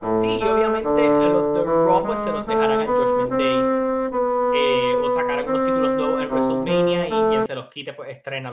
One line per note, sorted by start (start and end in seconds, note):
0.01 0.39 A2
0.39 0.81 A3
0.83 1.64 D3
1.64 2.02 E3
2.02 2.43 G#3
2.46 2.85 A3
2.85 3.26 B3
3.30 4.11 C4
4.11 5.45 B3
5.45 6.27 C4
6.28 6.65 C3
6.65 7.06 F3
7.09 7.46 A3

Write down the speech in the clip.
Sí, y obviamente los de Raw pues se los dejarán al Judgment Day eh, o sacarán unos títulos nuevos en WrestleMania y quien se los quite pues estrena